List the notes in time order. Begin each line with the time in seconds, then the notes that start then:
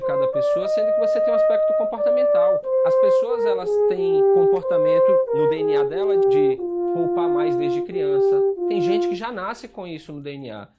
0.00 C5
0.33 D5
0.62 D#5
1.96 D5
2.63 C5
3.27 A#4
3.62 G#4
3.94 G4
4.61 C5
5.27 A#4
5.56 G#4
5.91 G4
6.58 F4
7.91 G4
8.56 F4